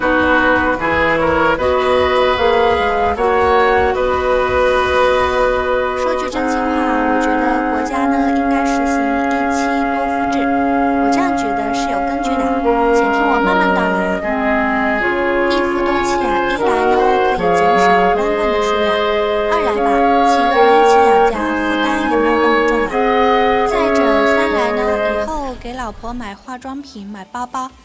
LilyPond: <<
  \new Staff \with { instrumentName = "flute" } { \time 4/4 \tempo 4 = 76 b'4. cis''8 dis''4 f''4 | fis''4 dis''2. | fis''2 f''2~ | f''1~ |
f''4 dis''2 cis''4 | gis''4 fis''4 f''4 dis''4~ | dis''4 f''4 g''4 gis''4~ | gis''4 fis''4 e''4 dis''4 | }
  \new Staff \with { instrumentName = "oboe" } { \time 4/4 fis'4 gis'8 ais'8 b'2 | cis''4 b'2. | gis'1~ | gis'1 |
ais'2 gis'2 | cis''8 c''8 ais'8 c''8 cis''4 c''4~ | c''4 cis''2 c''4 | cis''4 dis''4 cis''4. c''8 | }
  \new Staff \with { instrumentName = "clarinet" } { \time 4/4 dis'4 e'4 fis'4 gis'4 | fis'1 | dis'2 cis'2~ | cis'1~ |
cis'2 c'4 f'4~ | f'4 fis'4 gis'2~ | gis'2 ais'4 dis'4~ | dis'4 gis'2. | }
  \new Staff \with { instrumentName = "bassoon" } { \time 4/4 b4 e4 b4 ais8 gis8 | ais4 b2. | c'2 cis'2~ | cis'4 cis2 cis'8 c'8 |
ais8 gis8 fis4 gis4 cis4~ | cis4 dis4 f8 fis8 gis4~ | gis4 cis'4 ais4 gis4 | ais4 c'4 cis'4 gis4 | }
>>